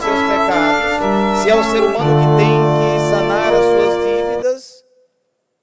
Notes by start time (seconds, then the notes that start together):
0.00 C#4 E4 A4 E5
0.49 D4 F5
0.97 G3 A#4 E5
1.48 A3 C#4 A4
1.73 G4
1.97 D3 A3 F4 D5
3.42 A#3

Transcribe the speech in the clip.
seus pecados, se é o ser humano que tem que sanar as suas dívidas,